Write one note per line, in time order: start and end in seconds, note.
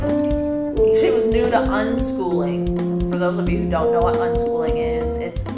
0.00 0.75 D4
0.75 1.51 A3
1.52 2.28 C4
2.29 3.78 F3
3.78 5.30 A#3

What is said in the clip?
she was new to unschooling. Those of you who don't know what unschooling is, it's